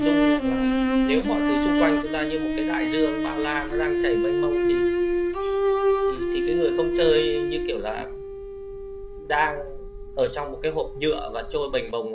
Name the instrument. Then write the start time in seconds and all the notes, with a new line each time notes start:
viola
0.00 D4
0.39 C4
1.24 D4
2.04 D#4
3.70 F4
5.33 G4
6.18 F4
7.80 G4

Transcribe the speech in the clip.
dung rằng là nếu mọi thứ xung quanh chúng ta như một cái đại dương bao la nó đang chảy mênh mông thì thì thì cái người không chơi như kiểu là đang ở trong một cái hộp nhựa và trôi bềnh bồng